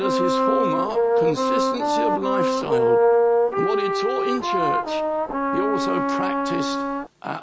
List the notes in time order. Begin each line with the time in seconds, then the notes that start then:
0.00 C4
0.91 A#3
1.34 C4
1.77 D4
2.21 C4
2.66 A#3
3.51 G4
4.41 F4
4.84 D#4
5.31 C#4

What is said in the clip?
as his hallmark consistency of lifestyle. And what he taught in church, he also practiced at